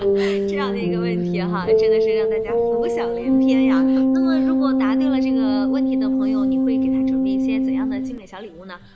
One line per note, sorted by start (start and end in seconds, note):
0.00 0.80 G3
0.80 1.63 F3
1.65 2.47 A3
2.47 3.24 A#3
3.24 8.17 C4